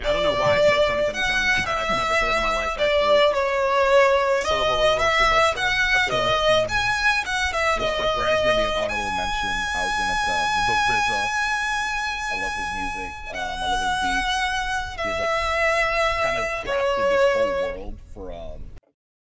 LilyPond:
\new Staff \with { instrumentName = "violin" } { \time 4/4 \tempo 4 = 108 d''2 fis''4 e''4~ | e''4 d''4 cis''2 | dis''4 e''4 fis''4 dis''4 | gis''4 fis''8 e''8 dis''2 |
gis''1~ | gis''1 | fis''2. e''4~ | e''2 cis''2 | }